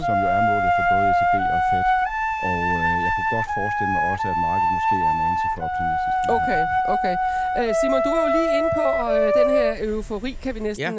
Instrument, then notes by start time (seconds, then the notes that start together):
flute
0.00 F5
1.38 F#5
2.05 A5
3.46 G#5
4.17 A5
5.58 F#5
7.65 E5
9.05 D5